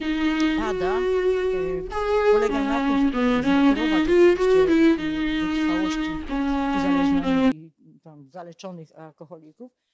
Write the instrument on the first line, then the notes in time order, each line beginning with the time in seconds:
viola
0.01 D#4
0.62 F#4
1.91 G#4
2.49 C#4
3.13 B3
3.43 C#4
3.76 D#4
4.07 F4
4.36 F#4
4.67 E4
4.97 D#4
6.29 C#4
7.22 C4